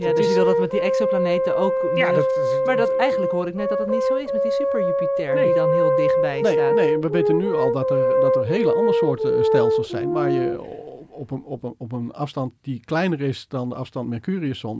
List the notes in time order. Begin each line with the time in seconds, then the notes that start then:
0.00 A#4
0.69 C5
3.56 C#5
3.88 C5
4.24 C#5
5.27 C5
6.32 A#4
7.08 G#4
7.42 A#4
7.78 C5
8.46 A#4
9.16 A4
9.90 F4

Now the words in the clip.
Ja, Het dus is- je wil dat met die exoplaneten ook... ja, meer- dat, is- maar dat, eigenlijk hoor ik net dat het niet zo is met die super Jupiter Nee. die dan heel dichtbij Nee, staat. nee, we weten nu al dat er, dat er hele andere soorten stelsels zijn. Waar je op een, op, een, op een afstand die kleiner is dan de afstand Mercurius-zon.